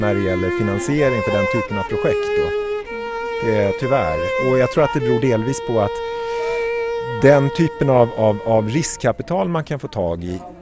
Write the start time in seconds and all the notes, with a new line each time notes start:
0.00 F4
0.96 C5
1.68 A#4
1.89 G#4
2.85 A#4
3.80 C5
4.76 A#4
4.99 A4
5.23 A#4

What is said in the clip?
när det gäller finansiering för den typen av projekt. Då. Det är tyvärr och jag tror att det beror delvis på att den typen av, av, av riskkapital man kan få tag i